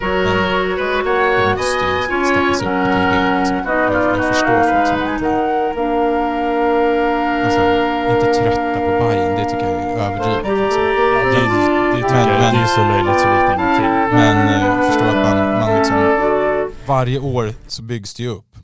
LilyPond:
<<
  \new Staff \with { instrumentName = "flute" } { \time 4/4 \tempo 4 = 115 cis''2 fis''4 gis''4~ | gis''4 fis''2 dis''8 d''8 | dis''8 f''4 fis''16 gis''16 fis''4 f''4~ | f''1~ |
f''1 | ais''2 a''4 g''4 | a''4 g''4 a''8 g''8 fis''4~ | fis''4 e''4. d''4. | }
  \new Staff \with { instrumentName = "oboe" } { \time 4/4 ais'4. b'8 cis''4 dis''4 | cis''4 ais'2 fis'8 f'8 | fis'4 b'4 ais'2~ | ais'1~ |
ais'2.~ ais'8 c''8 | d''2.~ d''8 c''8~ | c''4 d''4 f''8 a'4. | b'2 a'2 | }
  \new Staff \with { instrumentName = "clarinet" } { \time 4/4 fis'1 | f'4 cis'2 dis'4~ | dis'2. d'4~ | d'1~ |
d'1 | g'2 f'4 g'4 | f'2 e'4 d'4~ | d'2 cis'4 fis'4 | }
  \new Staff \with { instrumentName = "bassoon" } { \time 4/4 fis4. gis8 ais4 b4 | cis'4 fis2 b4~ | b8 ais8 gis4 dis4 ais4~ | ais1~ |
ais2.~ ais8 a8 | g8 a8 ais8 c'8 d'4 e'4 | f'4 b4 cis'4 d'8 cis'8 | b8 a8 g4 a4 d4 | }
>>